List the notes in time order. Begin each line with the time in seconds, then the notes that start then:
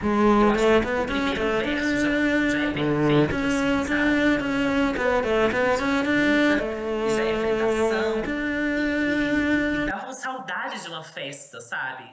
0.02 G#3
0.55 A3
0.83 B3
1.08 C#4
1.36 A3
1.64 D4
2.74 D3
3.31 C#4
3.87 D4
4.40 C#4
4.96 B3
5.23 A3
5.52 B3
5.79 C#4
6.05 D4
6.59 A3
8.25 D4